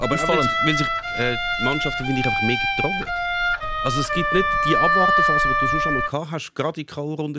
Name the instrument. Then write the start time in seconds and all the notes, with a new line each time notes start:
oboe
0.01 E5
1.02 F5
2.03 G5
3.06 F5
3.60 D#5
4.08 D5